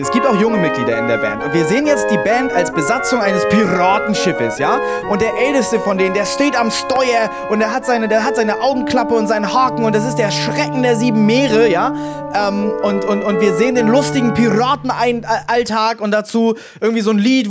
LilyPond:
<<
  \new Staff \with { instrumentName = "trumpet" } { \time 4/4 \tempo 4 = 131 cis''4 dis''4 f''4 g''4 | gis''4 fis''4 f''4 dis''4 | f''4 fis''4 gis''4 ais''4~ | ais''4 gis''2.~ |
gis''4 a''2 fis''4~ | fis''1~ | fis''1 | e''2 fis''2 | }
  \new Staff \with { instrumentName = "horn" } { \time 4/4 gis'2. ais'4 | c''4 ais'4 gis'8 ais'8 c''4 | cis''2 b'4 ais'8 b'8 | cis''1~ |
cis''2. a'4~ | a'1~ | a'2. b'4~ | b'4 a'2. | }
  \new Staff \with { instrumentName = "trombone" } { \time 4/4 f'4 dis'4 cis'2 | dis'4 cis'8 dis'8 f'8 fis'8 gis'4~ | gis'4 cis'8 dis'8 f'4 fis'4~ | fis'4 f'2.~ |
f'4 e'2 d'4~ | d'1~ | d'1~ | d'4 cis'4 d'4 cis'4 | }
  \new Staff \with { instrumentName = "tuba" } { \time 4/4 cis'4 c'4 cis'4 ais4 | gis4 ais8 c'8 cis'4 gis4 | cis'8 b8 ais4 gis4 fis8 gis8 | ais8 b8 cis'2.~ |
cis'2 a4 d'4~ | d'4 d2.~ | d4 d'4. cis'8 b8 a8 | g4 a4 d2 | }
>>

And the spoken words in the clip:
Es gibt auch junge Mitglieder in der Band. Und wir sehen jetzt die Band als Besatzung eines Piratenschiffes, ja? Und der älteste von denen, der steht am Steuer und der hat seine, der hat seine Augenklappe und seinen Haken und das ist der Schrecken der sieben Meere, ja? Ähm, und, und, und wir sehen den lustigen Piratenalltag und dazu irgendwie so ein Lied,